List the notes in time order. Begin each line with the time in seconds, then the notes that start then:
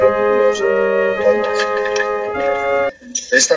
0.00 G#3 G#4 C5 D#5
0.58 G3 A#4 C#5
1.16 G#3 G#4 C5
2.33 C#4 C#5 F5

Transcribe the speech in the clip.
el artículo 12. ¿Esta